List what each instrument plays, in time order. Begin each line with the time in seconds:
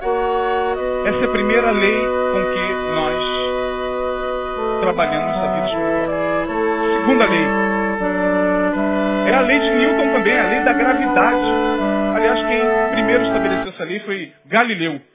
0.00 bassoon A#3, clarinet F#4, oboe C#5, flute F#5
0.74 bassoon B3, oboe B4, flute D#5
4.55 bassoon A3
4.94 bassoon G#3, clarinet B3, flute E5
5.33 bassoon F#3
5.69 bassoon E3, clarinet E4, oboe A4
6.07 oboe G#4, flute D5
6.46 bassoon A3, oboe A4, flute C#5
7.23 bassoon G3
7.98 bassoon F#3, clarinet D4, flute D5
8.72 bassoon G3, oboe B4, flute E5
9.47 bassoon A3, clarinet C#4, oboe A4
10.24 clarinet D4, bassoon D4, flute F#5
10.65 bassoon C#4
11.01 bassoon B3, oboe B4
11.40 bassoon A3
11.76 bassoon G3, flute E5
12.16 bassoon A3, oboe A4
12.54 clarinet B3
12.89 bassoon A2, clarinet C#4
13.29 oboe G4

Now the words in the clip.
Essa é a primeira lei com que nós trabalhamos a vida espiritual. Segunda lei. É a lei de Newton também, a lei da gravidade. Aliás, quem primeiro estabeleceu essa lei foi Galileu.